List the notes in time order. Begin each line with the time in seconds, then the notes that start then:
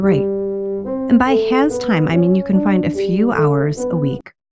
0.02 G3
0.84 C4
1.26 A3
1.69 B3
2.12 C#4
2.53 D4
2.94 G3
3.34 A3
3.77 B3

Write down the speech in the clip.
write. And by has time, I mean you can find a few hours a week